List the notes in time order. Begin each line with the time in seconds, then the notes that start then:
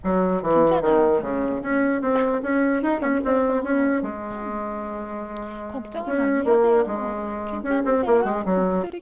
0.03 F#3
0.42 E3
0.81 D#3
1.21 C#3
1.62 C#4
2.01 C4
2.42 C#4
2.82 D#4
3.00 C#4
3.24 C4
3.63 C#4
4.02 G#3
6.06 C#4
6.44 A#3
6.86 G#3
7.62 C#4
7.85 C4
8.06 A#3
8.24 G#3
8.45 F#3